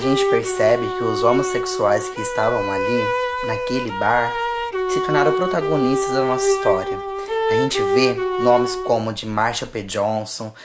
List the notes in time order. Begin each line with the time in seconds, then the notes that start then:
0.00 G4
0.43 F#4
2.15 B4
3.88 A#4
4.72 F#4
5.58 G4
7.27 A4
7.73 G4
8.16 F#4